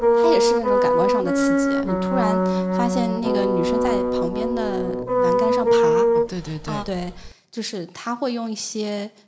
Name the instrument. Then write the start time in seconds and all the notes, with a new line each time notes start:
bassoon
0.00 A#3
0.62 B3
1.22 C#4
1.86 F#3
3.21 B2
5.05 B3
5.63 A#3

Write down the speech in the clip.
它也是那种感官上的刺激啊！你突然发现那个女生在旁边的栏杆上爬，啊，对对对，啊，对，就是他会用一些